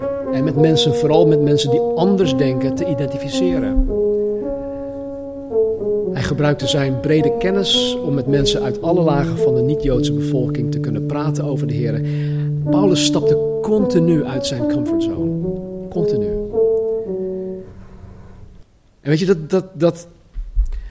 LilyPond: \new Staff \with { instrumentName = "tuba" } { \time 4/4 \tempo 4 = 109 cis'8 c'8 ais4 a4 ais4 | c'4 cis'4 c'4 gis4 | cis'2 a8 gis8 fis4 | cis'4 ais4 b4 gis4 |
e4 a4 d2~ | d2. d'4 | a4 b4 cis'8 d'8 e'8 e8 | fis4 gis4 a4 fis4 | }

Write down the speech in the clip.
en met mensen, vooral met mensen die anders denken, te identificeren. Hij gebruikte zijn brede kennis om met mensen uit alle lagen van de niet-Joodse bevolking te kunnen praten over de Heer. Paulus stapte continu uit zijn comfortzone. Continu. En weet je, dat, dat, dat,